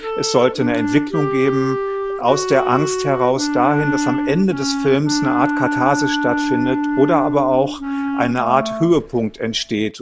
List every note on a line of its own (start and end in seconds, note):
0.00 0.55 A4
0.55 1.10 D4
1.10 2.21 G4
2.24 3.34 F#4
3.34 4.45 D4
4.46 5.01 C#4
5.01 7.77 D4
7.77 8.33 C#4
8.36 8.91 A3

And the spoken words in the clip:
es sollte eine Entwicklung geben, aus der Angst heraus dahin, dass am Ende des Films eine Art Katharsis stattfindet oder aber auch eine Art Höhepunkt entsteht.